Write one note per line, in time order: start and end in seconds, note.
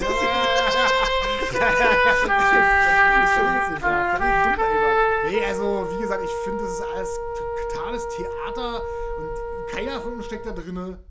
0.01 1.53 C5
1.53 2.28 B4
2.28 3.79 G4
3.81 4.19 F4
4.19 4.57 G4
4.57 5.32 A4
5.32 10.63 A#4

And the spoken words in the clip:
ja, ja, ja, ja. das ist schon witzig, ja. Völlig dumm einfach. Nee, also wie gesagt, ich finde, das ist alles totales Theater und keiner von uns steckt da drinne.